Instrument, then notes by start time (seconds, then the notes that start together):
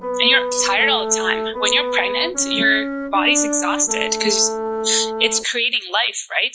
bassoon
0.00 B3
0.76 A3
1.52 B3
2.33 C#4
3.11 D4
3.86 A3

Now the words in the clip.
and you're tired all the time. When you're pregnant, your body's exhausted because it's creating life, right?